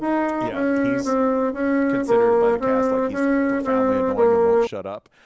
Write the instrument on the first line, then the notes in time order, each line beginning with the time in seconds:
bassoon
0.00 D#4
0.52 C#4
1.04 C4
1.53 C#4
2.07 A#3
2.59 C4
3.11 C#4
3.64 C4
4.16 A#3